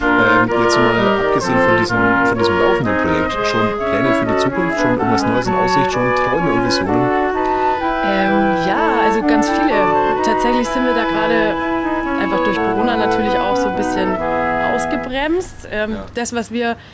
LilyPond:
<<
  \new Staff \with { instrumentName = "flute" } { \time 4/4 \tempo 4 = 127 ais'8 c''8 d''4 dis''8 d''8 c''4 | ais'4 cis''4 dis''2 | e''4 dis''8 cis''8 e''8 fis''8 gis''8 a''8~ | a''8 gis''2 fis''4 a''8~ |
a''8 g''2 a''4 fis''8 | g''8 a''4 ais''4 gis''4.~ | gis''2~ gis''8 fis''4.~ | fis''4.~ fis''16 e''2~ e''16 | }
  \new Staff \with { instrumentName = "oboe" } { \time 4/4 f'4 ais'2 a'4 | f'4 ais'4 gis'8 ais'8 c''4 | cis''4 a'8 gis'4 a'8 b'8 cis''8~ | cis''8 d''4 cis''8 b'8 a'4 b'8~ |
b'2~ b'8 cis''4 a'8~ | a'8 d''8 c''8 b'2~ b'8~ | b'4. cis''4. b'4~ | b'4. a'8 gis'2 | }
  \new Staff \with { instrumentName = "clarinet" } { \time 4/4 d'8 dis'8 f'4 g'4 c'8 f'8 | cis'4 f'4 dis'4 gis'4~ | gis'8 e'8 fis'8 e'8 d'8 cis'4 fis'8~ | fis'4. f'4 fis'4.~ |
fis'8 e'2. d'8 | e'8 fis'2 e'4.~ | e'1~ | e'8 cis'8 dis'4 b2 | }
  \new Staff \with { instrumentName = "bassoon" } { \time 4/4 ais,4 ais8 a8 g8 dis8 f4 | ais,4 ais4 c'4 gis4 | cis'2 b8 a8 gis8 fis8~ | fis8 b4 cis'4 d'4 dis'8~ |
dis'8 e'4 e4 a4 d'8~ | d'8 d4 dis'4 e'4 e8~ | e8 e'8 dis'8 cis'8 b8 a8 gis8 a8 | b4 b,4 e2 | }
>>